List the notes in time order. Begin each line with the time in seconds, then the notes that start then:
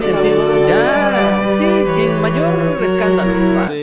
0.00 D3 F#4 A4 D5
0.93 G3 G4 B4
1.85 E3 C#5
2.76 F#3 F#4 A#4
3.23 E4